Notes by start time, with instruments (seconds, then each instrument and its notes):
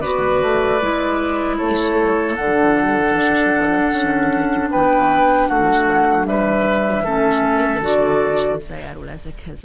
0.00 bassoon B3, clarinet F#4, oboe B4, flute D5
0.42 bassoon A3
0.80 bassoon G#3, clarinet E4
1.57 bassoon A3, oboe A4, flute C#5
2.35 bassoon D3, clarinet D4, flute F#5
3.14 bassoon D4
3.92 bassoon C#4
4.69 bassoon B3, oboe B4, flute G5
5.47 bassoon A3, oboe F#4, flute F#5
6.26 bassoon G3, oboe B4, flute E5
7.04 bassoon A3, clarinet C#4, oboe A4
7.81 bassoon D3, clarinet F#4, flute D5